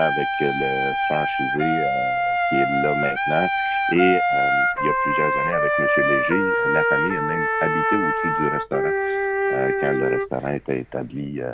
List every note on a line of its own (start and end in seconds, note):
0.00 1.58 G5
1.59 3.15 F5
3.15 3.94 G5
3.97 4.76 F5
4.76 5.51 C5
5.51 6.30 D5
6.30 7.09 A#4
7.09 8.67 A4
8.72 10.30 G4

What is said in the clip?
avec le franchisé qui est là maintenant. Et il y a plusieurs années, avec M. Léger, la famille a même habité au-dessus du restaurant quand le restaurant était établi